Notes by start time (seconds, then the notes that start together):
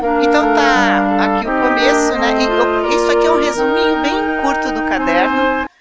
0.00 A#3 D4 A#4 F5
0.37 A3
0.73 G3
1.09 A4
1.43 C4 D#4 G4 D#5
1.77 A#3 D4
2.13 A3 C4 C5
2.47 F4
2.82 A#3 A#4 D5
3.54 D#3 D#4 G5
4.25 D#4
4.95 C4 C5 G#5